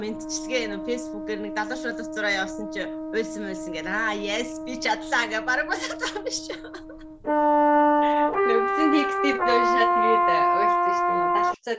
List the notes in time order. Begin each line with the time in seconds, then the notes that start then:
0.00 D#4
7.25 D4
8.34 G4
9.39 F4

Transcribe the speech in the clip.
мэдчилгээ нөгөө фэйсбүүкээр нэг далууш боловцороо явсан чи уйлсан уйлсан гэл аа yes би чадлаа гэ бараг болоод байгаа юм биш үү Нөгсөн текстийг уушаа тэгээд уйлцсан шүү дээ. Далавцаа